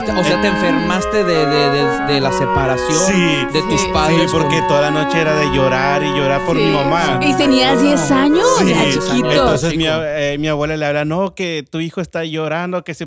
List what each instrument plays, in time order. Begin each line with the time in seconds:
0.00 bassoon G#3, clarinet D#4, oboe C5, flute G#5
0.89 clarinet G#4, flute D#5
1.33 bassoon C#4, oboe C#5, flute F5
1.51 bassoon B3
1.75 bassoon A#3, clarinet C#4, flute F#5
1.97 bassoon G#3
2.19 bassoon F#3, oboe B4, flute A#5
2.25 clarinet F#4
2.41 oboe A#4
2.61 bassoon B3, oboe D#5, flute G#5
3.09 bassoon C#4, clarinet F4, oboe C#5
3.50 bassoon F#3, clarinet F#4, flute A#5
4.37 flute A5
4.81 bassoon C#4, flute G#5
5.05 clarinet F4
5.23 bassoon F#3, clarinet F#4, flute A5
6.54 bassoon C#4, flute G#5
6.80 clarinet F4
6.98 bassoon F#3, clarinet F#4, flute F#5
7.40 bassoon B3, oboe B4, flute D#5
7.66 bassoon A#3
7.84 bassoon G#3, clarinet E4, flute E5
8.07 bassoon F#3, clarinet F#4, flute D#5
8.27 bassoon E3, clarinet G#4, flute C#5
8.72 bassoon F#3, clarinet F#4, oboe A#4
9.15 bassoon B2, oboe B4, flute D#5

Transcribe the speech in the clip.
O sea, te Mm. enfermaste de, de, de, de la separación Sí. de tus Sí. padres. Sí, porque con- toda la noche era de llorar y llorar por Sí. mi mamá. Y tenías imagino. 10 años, Sí. años. Entonces mi, eh, mi abuela le habla, no, que tu hijo está llorando, que se